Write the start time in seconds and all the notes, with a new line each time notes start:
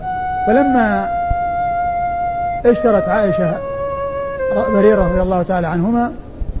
0.00 F#5
0.89 F5
2.65 D#5
3.52 C#5
4.38 C5